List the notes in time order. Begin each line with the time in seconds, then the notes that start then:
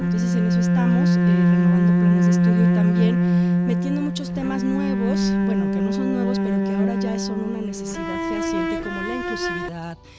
0.00 F3
4.43 G3
7.94 E4
8.83 F4